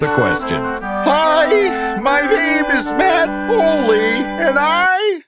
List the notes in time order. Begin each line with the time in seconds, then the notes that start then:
0.00 D3 D4 F#4 A4
0.20 B4
0.37 A3 C4 E4 C5
0.63 F#4
0.79 G3 B3 G4 D5
1.21 C4 E5
1.42 B3
1.59 A3 A4 F#5
1.99 B3 D4 G4 G5
2.22 C4
2.41 D4 B4
2.83 D3 A4 F#5
3.23 G3 B4 G5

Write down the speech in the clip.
the question. Hi, my name is Matt Foley, and I